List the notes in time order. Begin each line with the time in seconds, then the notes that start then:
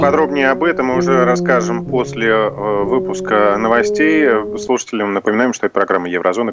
0.00 F#3
0.92 F3
1.86 C#3
2.80 F#3
3.73 G#3